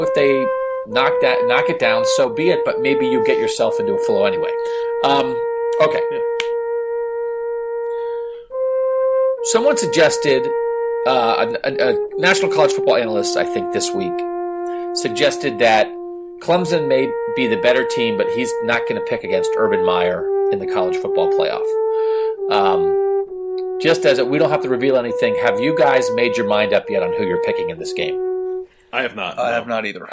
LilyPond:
\new Staff \with { instrumentName = "horn" } { \time 4/4 \tempo 4 = 67 c''4 b'4 c''8 ais'8 a'4 | ais'1~ | ais'4. c''4 ais'4.~ | ais'4 gis'8 g'4 f'4.~ |
f'2~ f'8 ais'4.~ | ais'4. a'4 g'8 fis'8 g'8 | a'4 g'4 fis'2 | b'2 ais'4 fis'4 | }